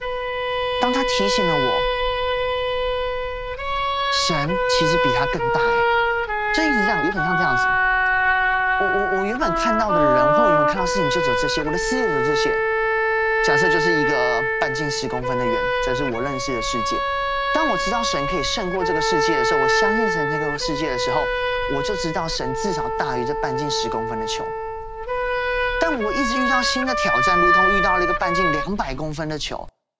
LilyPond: \new Staff \with { instrumentName = "oboe" } { \time 4/4 \tempo 4 = 67 b'1 | cis''4 b'4 ais'4 gis'4 | fis'2~ fis'8 e'8 d'4 | b'4 a'2.~ |
a'4 b'4 cis''2~ | cis''4 a'2 b'4~ | b'4 a'2. | b'4 cis''4 d''4. cis''8 | }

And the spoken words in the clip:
当他提醒了我，神其实比他更大哎。就一直这样，有点像这样子。我我我原本看到的人，或我原本看到事情，就走这些。我的世界走这些。假设就是一个半径十公分的圆，这是我认识的世界。当我知道神可以胜过这个世界的时候，我相信神这个世界的时候，我就知道神至少大于这半径十公分的球。但我一直遇到新的挑战，如同遇到了一个半径两百公分的球，